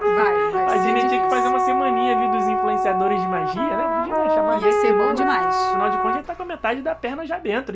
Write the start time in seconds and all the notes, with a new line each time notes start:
0.00 G#4
0.52 F#4
3.56 E4
4.10 D#4
4.61 G#4
5.17 F#4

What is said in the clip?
Vai, vai a ser Disney difícil. tinha que fazer uma semaninha ali dos influenciadores de magia, né? Podia, né? Chamar a Ia gente. ser bom senão, demais. Afinal de contas, já tá com a metade da perna já dentro.